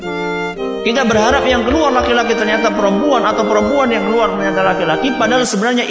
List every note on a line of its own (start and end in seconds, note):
0.00 0.54 F3
0.00 0.55 D4
0.00 0.56 A4
0.00 0.56 F5
0.54 1.08 G3
0.54 0.82 C4
0.54 1.12 A#4
0.54 1.65 D#5
0.82 1.10 A#3
1.10 1.65 A3
1.10 2.21 F4
1.10 1.65 C5
1.65 2.18 A#3
1.65 2.74 A#4
1.65 2.19 D5
2.18 2.45 D#4
2.18 3.85 D#4
2.18 2.73 G5
2.47 2.74 D4
2.75 3.01 C4
2.75 3.27 G4
2.75 3.27 D#5
3.01 3.28 A#3
3.27 3.84 G#3
3.27 3.80 C5
3.27 4.37 F5
3.80 4.35 A#3
3.80 4.39 D4
3.80 5.17 A#4
4.35 4.62 D#3
4.35 5.45 D#4
4.35 5.45 G5
4.65 4.89 F3
4.89 5.16 G3
5.19 5.45 D#3
5.19 5.45 C5